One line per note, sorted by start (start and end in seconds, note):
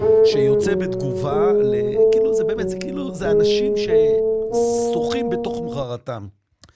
0.00 0.31 A3
0.31 0.64 G#3
0.64 1.29 F#3
1.29 1.94 G#3
1.94 2.57 A3
2.57 3.21 F#3
3.23 3.88 G#3
3.88 4.50 A3
4.50 5.79 A#3